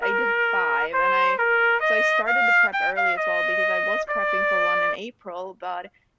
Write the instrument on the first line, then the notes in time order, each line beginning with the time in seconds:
trumpet
0.01 A#4
0.92 C5
1.38 A#4
1.80 D#5
2.26 F5
2.72 G5
2.96 F5
3.16 D#5
4.07 D5